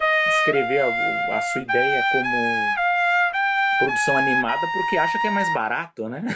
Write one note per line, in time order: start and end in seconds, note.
0.00 0.52 D#5
0.52 1.63 F5
1.68 2.23 G5
2.23 2.77 G#5
2.77 3.32 F5
3.33 3.88 G5
3.88 4.43 G#5
4.47 5.57 A#5